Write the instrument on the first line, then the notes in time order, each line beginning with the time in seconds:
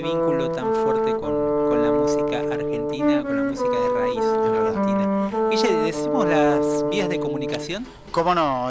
bassoon
0.00 E3
0.60 A3
1.21 D3
2.97 D4
3.22 C#4
3.56 B3
4.14 A3
4.73 G3
5.30 A3
5.91 D3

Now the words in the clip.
vínculo tan fuerte con, la música argentina, con la música de raíz argentina. Guille, ¿decimos las vías de comunicación? Cómo no,